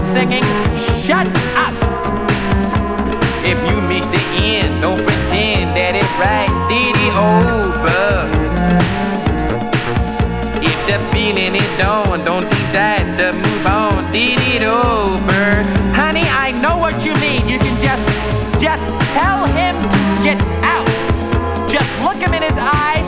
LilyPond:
\new Staff \with { instrumentName = "cello" } { \time 4/4 \tempo 4 = 88 fis8 gis8 ais8 fis8 b8 ais8 gis8 g8 | gis8 ais8 b8 cis'8 dis'2 | ais4 c'8 ais8 gis8 f8 ais4 | dis8 f8 g8 dis8 ais2~ |
ais2 dis'2~ | dis'4 c'4 g2 | gis1 | cis'4 g4 a4 ais4 | }